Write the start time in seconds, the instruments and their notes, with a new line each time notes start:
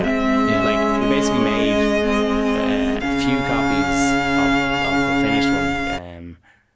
0.00 cello G#3, viola C4, violin G#4 E5
0.52 viola C#4
1.00 violin D#5
2.01 viola C4
3.00 cello C#3, viola C#4, violin F5